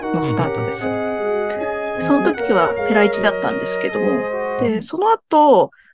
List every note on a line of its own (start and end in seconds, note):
0.00 0.39 D#4
0.00 0.41 F#4
0.00 0.78 A#4
0.00 1.58 F#5
0.41 0.80 C#4
0.41 0.80 G4
0.80 1.18 C4
0.80 2.36 G#4
0.80 2.36 D#5
1.18 1.56 G#3
1.56 1.95 C#4
1.56 2.33 G#5
1.96 2.35 C4
2.33 2.76 A#3
2.33 3.91 A#4
2.33 3.93 C#5
2.33 2.72 F#5
2.75 3.15 G#3
2.75 3.12 F5
3.12 3.92 F#3
3.12 4.68 D#5
3.91 4.69 G#3
3.91 4.30 G#4
3.91 4.69 C5
4.31 4.69 F#4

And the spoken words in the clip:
のスタートです。その時はペライチだったんですけども、で、その後、